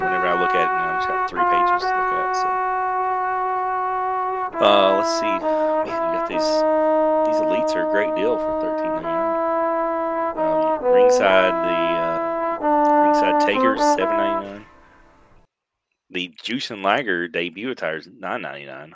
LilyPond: \new Staff \with { instrumentName = "trombone" } { \time 4/4 \tempo 4 = 133 fis'2. f'4 | fis'1~ | fis'2 e'2 | dis'4 e'4 dis'2~ |
dis'1 | e'2. dis'4 | b4 e'2. | d'2 c'8 d'8 e'4 | }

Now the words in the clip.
whenever I look at it, now I've just got three pages to look at. So uh, let's see, man, you got these. These elites are a great deal for thirteen ninety nine. Uh, the ringside, the uh, ringside takers seven ninety nine. The juice and lager debut attire is nine ninety nine.